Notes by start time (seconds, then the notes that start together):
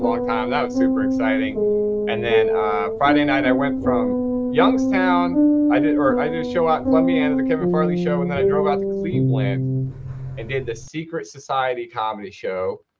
0.00 B3
0.74 C4
1.54 G#3
2.26 A3
3.06 D4
3.43 C4
3.83 B3
4.58 C4
5.33 D4
6.07 B3
6.84 C4
7.59 F3
8.35 G3
9.12 C3